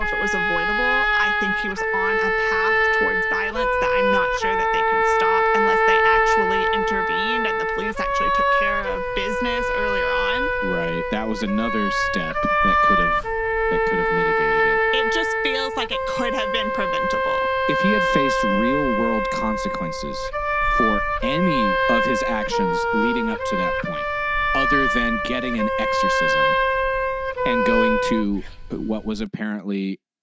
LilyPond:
\new Staff \with { instrumentName = "oboe" } { \time 4/4 \tempo 4 = 68 gis'2 a'2 | b'4 a'2.~ | a'4 cis''4 b'2~ | b'4 cis''4 d''4 a'4~ |
a'2 c''2~ | c''2. d''4 | c''4. ais'4 c''8 d''4~ | d''4 c''2 b'4 | }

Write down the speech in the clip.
if it was avoidable. I think he was on a path towards violence that I'm not sure that they could stop unless they actually intervened and the police actually took care of business earlier on. right that was another step that could have that could have mitigated it It just feels like it could have been preventable. if he had faced real world consequences for any of his actions leading up to that point other than getting an exorcism and going to what was apparently